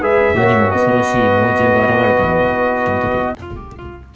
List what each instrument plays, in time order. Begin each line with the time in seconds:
0.00 tuba G#3, trombone G#4, horn B4, trumpet E5
0.35 tuba A#3, trombone F#4, horn C#5
0.70 tuba B3, horn B4, trumpet D#5